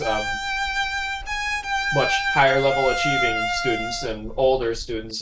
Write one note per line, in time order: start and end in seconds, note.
0.00 1.22 G5
1.26 1.63 G#5
1.63 2.44 G5
2.47 4.10 F5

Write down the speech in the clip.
um, much higher level achieving students and older students